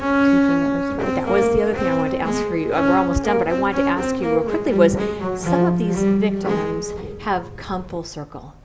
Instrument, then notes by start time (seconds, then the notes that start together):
double bass
0.00 C#4
1.02 C4
1.25 A#3
1.76 C4
2.24 G#3
2.74 C#4
3.23 A#3
3.48 C4
3.72 C#4
3.99 C4
4.21 A#3
4.47 G#3
4.70 G3
4.98 G#3
5.20 F#3
5.45 F3
5.94 G3
6.48 G#3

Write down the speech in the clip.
teaching others. It's- that was the other thing I wanted to ask for you. Uh, We're almost done, but I wanted to ask you real quickly was some of these victims have come full circle.